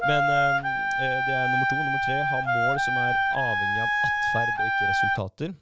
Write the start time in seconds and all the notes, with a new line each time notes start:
0.00 F5
0.62 G5
2.45 F5
2.76 G5
3.35 G#5
4.56 G5